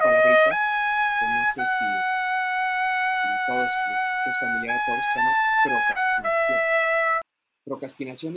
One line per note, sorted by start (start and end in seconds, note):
0.00 0.50 D#5
0.50 1.54 G#5
1.57 4.67 F#5
4.67 5.17 G#5
5.17 5.68 A5
5.68 5.93 G#5
5.95 6.21 F#5
6.23 7.22 E5